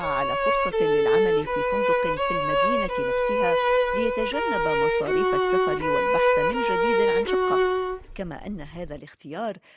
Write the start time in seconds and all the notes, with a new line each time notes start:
0.00 C#5
0.71 A4
1.46 B4
2.17 C#5
2.88 B4
4.31 A#4
5.07 F#4
5.81 B4
6.52 A#4
7.27 F#4